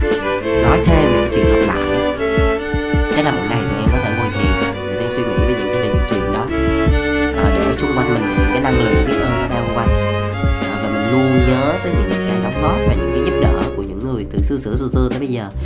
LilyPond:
<<
  \new Staff \with { instrumentName = "violin" } { \time 4/4 \tempo 4 = 139 a'8 b'8 c''4 d''4 c''4 | d''4 e''4 fis''2~ | fis''4 g''4 fis''4 d''4~ | d''2. e''4 |
fis''4 e''4 fis''4 g''4 | fis''4 e''4 dis''2 | f''1 | dis''2 cis''2 | }
  \new Staff \with { instrumentName = "violin" } { \time 4/4 f'8 g'8 a'4 b'4 a'4 | g'4 a'2.~ | a'4 b'4 cis''4 b'4~ | b'2. a'4~ |
a'4. g'8 fis'4 b'4 | a'4 gis'8 ais'8 c''2 | cis''1~ | cis''4 c''4 gis'2 | }
  \new Staff \with { instrumentName = "viola" } { \time 4/4 d'4 e'4 f'4 e'4 | d'4 a4 d'2~ | d'2 cis'4 fis'4~ | fis'2 g'4 e'4 |
d'4 cis'4 d'2 | dis'4 e'8 fis'8 gis'2~ | gis'2. ais'4~ | ais'4 gis'4 f'2 | }
  \new Staff \with { instrumentName = "cello" } { \time 4/4 d'4 a4 gis4 a4 | b4 cis'4 d'2 | cis'4 b4 ais4 b4~ | b2. cis'4 |
d'4 a4 d4 b4 | c'4 cis'4 gis2 | cis'2~ cis'8 c'8 ais8 gis8 | fis4 gis4 cis2 | }
>>